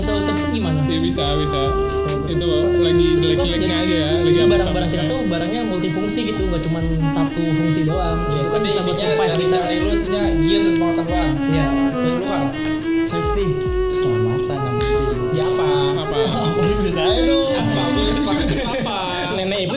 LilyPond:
\new Staff \with { instrumentName = "viola" } { \time 4/4 \tempo 4 = 103 d'4 c'4 g'2 | f'2 dis'4 f'4 | dis'1 | cis'8 dis'4 gis'2 a'8 |
fis'8 dis'8 e'16 fis'16 e'4. dis'8 cis'8~ | cis'8 b8 cis'8 dis'8 e'8 gis'8 fis'4~ | fis'4 gis'4 fis'4. gis'16 a'16 | gis'4 fis'8 e'8 d'2 | }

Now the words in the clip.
misalnya lu tersesat gimana? Ya bisa bisa. Itu lagi jelek-jeleknya aja ya, lagi jadi apa barang-barang kita tuh barangnya multifungsi gitu, nggak cuma satu fungsi doang. Yes, itu kan bisa buat survive dari, kita. dari lu intinya gear dan pengetahuan. Iya. Dari lu Kar. safety keselamatan yang penting Ya apa? apa? apa bisa aja dong Apa? Itu apa? Nenek ibu